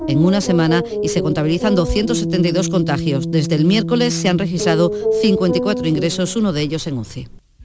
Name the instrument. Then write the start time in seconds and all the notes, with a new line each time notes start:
tuba
0.00 D#4
0.20 C#4
0.45 B3
0.67 A#3
0.89 G#3
1.15 F#3
1.60 B3
2.03 E3
4.58 G#3
5.01 A3
5.47 B3
5.94 F#3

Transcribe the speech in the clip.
en una semana y se contabilizan 272 contagios. Desde el miércoles se han registrado 54 ingresos, uno de ellos en UCI.